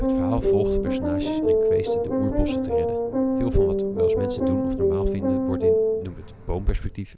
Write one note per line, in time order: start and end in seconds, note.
0.00 0.41 C4
0.42 0.84 G3
0.85 1.02 C4
1.02 1.23 D4
1.25 1.43 D#4
1.43 1.84 A3
1.85 2.06 A#3
2.10 2.30 C4
2.30 2.47 D4
2.47 2.68 C4
2.69 3.11 A#3
3.12 3.53 C4
3.53 3.95 G3
3.95 4.15 A3
4.15 4.36 B3
4.39 4.78 C4
4.78 5.19 G3
5.22 5.60 C4
5.60 6.01 A3